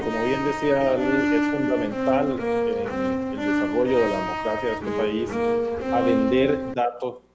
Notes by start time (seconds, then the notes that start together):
0.00 D#4
0.96 D4
1.90 C4
2.39 A#3
2.89 C4
3.37 D4
3.85 D#4
4.82 G#3
5.31 A#3
5.79 C4